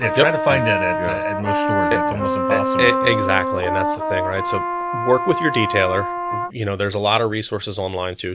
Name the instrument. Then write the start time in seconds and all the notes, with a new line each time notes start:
trombone
0.01 D#4
1.44 D4
2.17 C4
3.64 D4
3.98 D#4
4.34 F4